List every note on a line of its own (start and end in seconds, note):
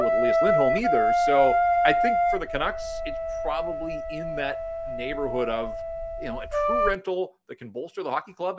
0.00 0.79 E5
0.82 2.39 F5
2.39 6.52 E5
6.52 6.91 D5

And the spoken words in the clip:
with Elias Lindholm either. So I think for the Canucks, it's probably in that neighborhood of you know a true rental that can bolster the hockey club.